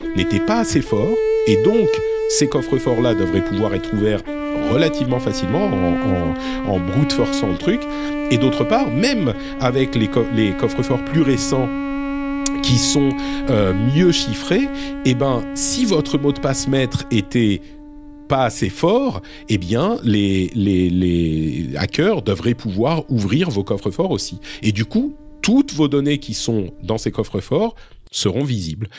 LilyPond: \new Staff \with { instrumentName = "viola" } { \time 4/4 \tempo 4 = 71 e'4 a'2 e'4~ | e'4 d'4 c'2 | cis'4 d'2 cis'4~ | cis'1~ |
cis'1~ | cis'8. d'2.~ d'16~ | d'1~ | d'1 | }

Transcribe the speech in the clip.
n'était pas assez fort, et donc ces coffres-forts-là devraient pouvoir être ouverts relativement facilement en, en, en brute forçant le truc. Et d'autre part, même avec les, co les coffres-forts plus récents qui sont euh, mieux chiffrés, eh ben, si votre mot de passe maître était pas assez fort, eh bien, les, les, les hackers devraient pouvoir ouvrir vos coffres-forts aussi. Et du coup, toutes vos données qui sont dans ces coffres-forts seront visibles.